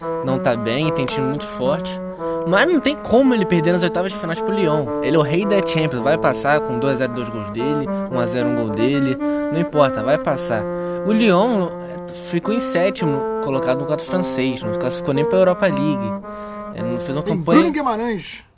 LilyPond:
\new Staff \with { instrumentName = "bassoon" } { \time 4/4 \tempo 4 = 111 e8 fis8 gis8 e8 a8 gis8 fis4 | e4 gis4 a4. gis8 | a4 d4 e4 a,4 | a4 gis4 a8 g8 f8 d'8 |
d16 d'16 cis'8 d'4 c'4 f4~ | f2. c'4 | a4 e4 c4 f4 | ais8 gis8 g4 gis4 f4 | }